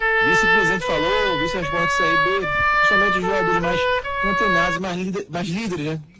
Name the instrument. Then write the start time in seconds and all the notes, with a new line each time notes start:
oboe
0.00 A4
0.80 B4
1.61 C#5
2.41 D5
3.22 A4
3.61 B4
4.03 C#5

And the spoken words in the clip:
vice-presidente falou, vice-responde do CRB, principalmente os jogadores mais antenados, mais, mais líderes, né?